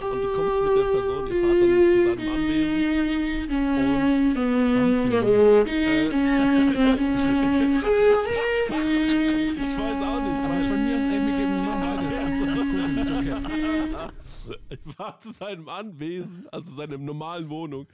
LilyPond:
\new Staff \with { instrumentName = "viola" } { \time 4/4 \tempo 4 = 138 g'2. f'4~ | f'4 dis'2. | cis'2 b4.~ b16 ais16 | gis4 dis'4 cis'4. c'8 |
cis'2 gis'4 ais'4 | dis'2 cis'2~ | cis'1~ | cis'2. dis'4 | }